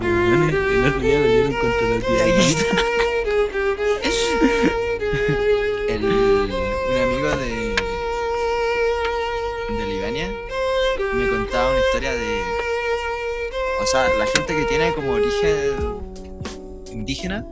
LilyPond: \new Staff \with { instrumentName = "violin" } { \time 4/4 \tempo 4 = 120 f'4 g'4 a'4 ais'4 | c''4 ais'4. gis'8 g'8 gis'8 | ais'2 gis'2 | g'4 c''2 ais'4~ |
ais'1~ | ais'4 c''4 g'4 c''4 | ais'2. c''4~ | c''4 ais'4 gis'2 | }